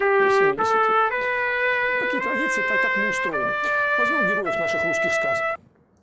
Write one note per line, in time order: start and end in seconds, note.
0.00 0.55 G4
0.58 1.10 A4
1.10 2.20 B4
2.20 3.31 C5
3.32 4.43 D5
4.45 5.56 E5